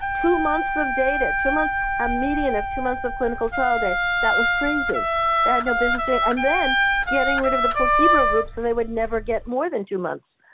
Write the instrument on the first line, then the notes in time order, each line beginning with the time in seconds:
oboe
0.00 G5
3.51 F5
4.93 E5
5.65 F5
5.97 E5
6.36 G5
7.06 F5
7.42 E5
7.74 D5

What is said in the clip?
two months of data, two months a median of two months of clinical trial data. That was crazy. They had no business doing. And then getting rid of the placebo group so they would never get more than two months